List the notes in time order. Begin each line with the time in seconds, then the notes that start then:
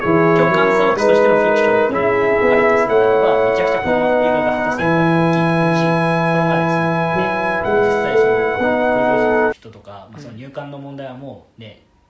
0.00 E3 E4 G#4 C#5
0.48 F#3 A#4
0.95 G#3 D#4 B4
1.45 A#4
1.89 C#4 E4 G#4 E5
2.41 B3
2.87 A3 C#5 F#5
3.82 B3 D#4 B4
4.77 E3 E4 G#5
7.13 F#3
7.63 G#3 F#5
8.10 A3
8.58 B3 D#4
9.08 A4